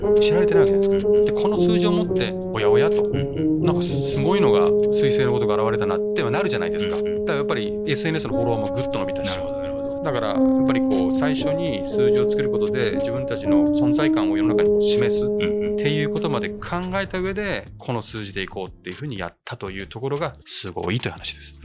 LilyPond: \new Staff \with { instrumentName = "tuba" } { \time 4/4 \tempo 4 = 116 gis4 g4 gis4 f4 | fis4 gis4 cis8 dis8 f8 cis8 | gis1~ | gis1 |
cis'1 | c'2 cis'4 gis4~ | gis4 cis'4 d'4 dis'4 | gis1 | }